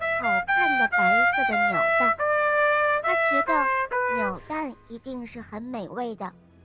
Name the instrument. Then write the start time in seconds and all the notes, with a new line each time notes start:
trumpet
0.00 E5
0.23 F5
0.47 G5
0.91 F5
1.32 G5
1.52 F5
1.73 E5
2.18 D5
3.03 E5
3.46 C5
3.91 B4